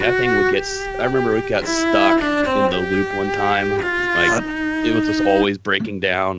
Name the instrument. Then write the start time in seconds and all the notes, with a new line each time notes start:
cello
0.00 F#4
0.54 G4
1.65 E4
2.20 D4
2.45 C4
2.71 G4
3.82 F4
4.36 D#4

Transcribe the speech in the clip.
That thing would get. I remember we got stuck in the loop one time. Like God. It was just always breaking down.